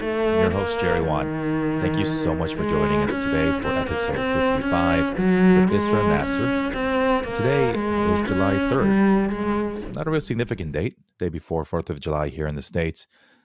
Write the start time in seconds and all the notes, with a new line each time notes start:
0.00 A3
0.51 A#3
1.02 D#3
2.57 G#3
3.10 C#4
3.63 C4
3.87 A#3
4.16 C4
4.61 C#4
5.17 F#3
5.68 G#3
6.20 C#4
6.73 C4
7.23 A#3
7.73 G#3
8.26 C#4
8.79 G3
9.29 G#3